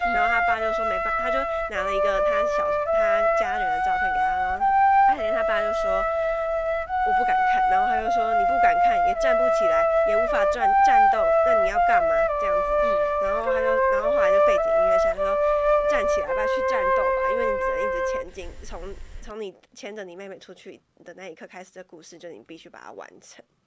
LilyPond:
\new Staff \with { instrumentName = "flute" } { \time 4/4 \tempo 4 = 105 f''4 e''2 d''4~ | d''4 e''4 fis''2 | g''4 e''2. | fis''2 f''2 |
e''2 d''8 g''4 e''8~ | e''8 f''8 e''8 d''2 c''8~ | c''8 d''4 e''4 d''4.~ | d''8 c''2.~ c''8 | }